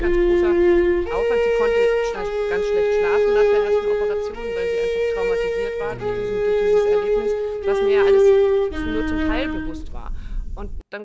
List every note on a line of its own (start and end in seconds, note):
0.00 1.06 F4
1.06 2.15 A#4
2.15 4.33 G#4
4.33 5.97 A#4
5.99 7.62 G#4
7.62 8.71 G4
8.71 9.80 D#4